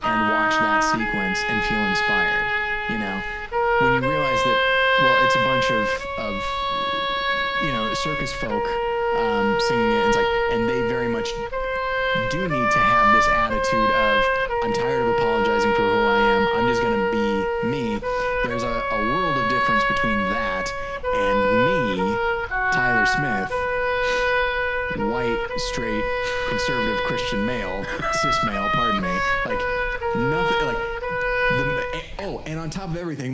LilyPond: \new Staff \with { instrumentName = "oboe" } { \time 4/4 \tempo 4 = 60 dis'4 gis'2~ gis'8 ais'8 | c''2 cis''2~ | cis''8 ais'2. c''8~ | c''8 d''4 c''4 ais'4.~ |
ais'2 b'8 cis''4.~ | cis''4 b'4 ais'8 fis'4 b'8~ | b'4 ais'8 b'2~ b'8 | e''8 dis''8 cis''8 b'8 ais'4 b'4 | }